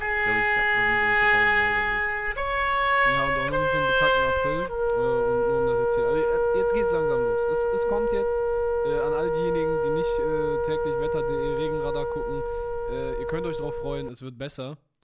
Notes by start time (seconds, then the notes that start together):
0.00 G#4
2.36 C#5
3.51 C5
4.69 A#4